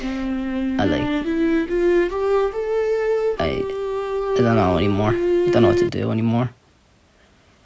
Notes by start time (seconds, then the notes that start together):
0.00 C4
0.83 D4
1.24 E4
1.68 F4
2.09 G4
2.52 A4
3.37 G4
5.06 F4